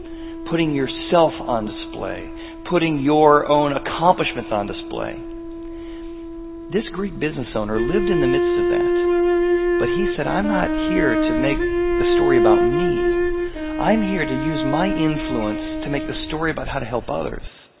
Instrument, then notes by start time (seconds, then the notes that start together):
viola
0.00 E4
7.74 F4
10.17 D#4
10.42 D4
10.63 D#4
11.59 F4
13.53 D#4